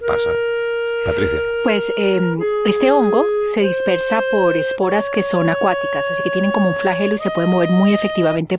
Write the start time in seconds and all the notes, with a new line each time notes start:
0.00 A#4
2.38 G#4
3.59 C5
4.79 C#5
7.18 D#5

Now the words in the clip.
pasa? Patricia. Pues eh, este hongo se dispersa por esporas que son acuáticas, así que tienen como un flagelo y se pueden mover muy efectivamente